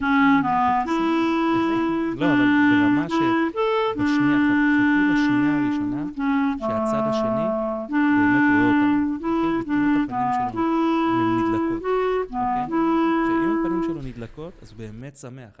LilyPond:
\new Staff \with { instrumentName = "clarinet" } { \time 4/4 \tempo 4 = 137 cis'4 b4 e'2~ | e'4 d'2 e'4 | a'4 d'2.~ | d'2 cis'4 a4~ |
a2 d'2~ | d'4 e'4 d'4 b4 | e'2. fis'4 | b4 e'2. | }